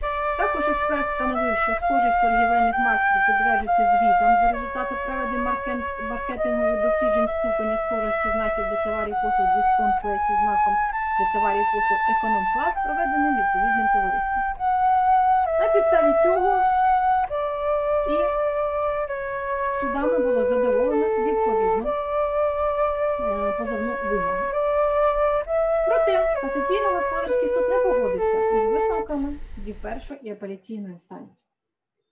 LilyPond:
\new Staff \with { instrumentName = "flute" } { \time 4/4 \tempo 4 = 66 d''4. e''8 f''4 g''4 | f''4 cis''2 dis''4 | e''2 fis''4 gis''4 | a''2 g''2 |
fis''4 e''4 fis''4 d''4~ | d''4 cis''4 b'4 a'4 | d''2 cis''4 d''4 | e''4 cis''4 b'4 a'4 | }